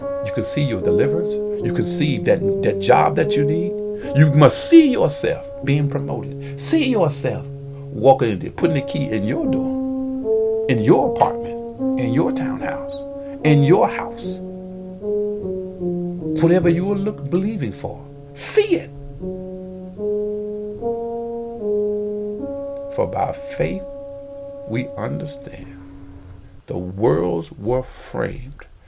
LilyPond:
\new Staff \with { instrumentName = "tuba" } { \time 4/4 \tempo 4 = 75 cis'4 gis4 f4 g4 | gis4 cis'2 cis4~ | cis2~ cis8. cis'4 c'16~ | c'8. a4 ais4 c'4 cis'16~ |
cis'8. ais4 fis4 gis8 fis8 f16~ | f16 dis8 cis2.~ cis16 | fis4 gis4 ais4 gis4 | cis'1 | }